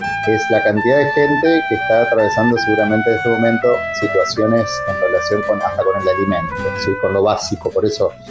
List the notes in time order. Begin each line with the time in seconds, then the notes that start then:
0.00 G5
0.75 A5
1.44 G5
2.17 A5
2.55 G5
2.89 F#5
3.61 E5
4.36 D5
5.79 C#5
6.50 B4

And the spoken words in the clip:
es la cantidad de gente que está atravesando seguramente en este momento situaciones en relación con hasta con el alimento, ¿sí? con lo básico. Por eso,